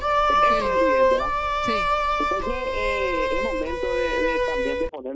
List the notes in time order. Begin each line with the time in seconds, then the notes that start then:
0.00 D5
0.60 C5
1.18 D5
2.42 C5
3.65 B4